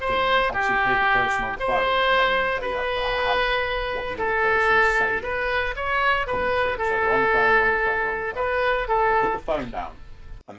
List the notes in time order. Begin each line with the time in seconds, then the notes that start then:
0.00 C5
0.53 G4
1.59 C5
2.61 B4
4.18 A4
5.22 B4
5.76 C#5
6.26 B4
6.78 A4
8.35 B4
8.88 A4